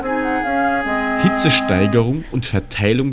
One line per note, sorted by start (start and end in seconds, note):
0.00 0.41 C4
0.00 0.44 D#4
0.00 2.05 G#4
0.00 0.23 G#5
0.23 0.43 F#5
0.43 0.81 C#4
0.43 0.84 C#4
0.43 0.84 F5
0.81 2.06 G#3
0.81 2.03 C4
0.81 2.06 D#5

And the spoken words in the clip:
Hitzesteigerung und Verteilung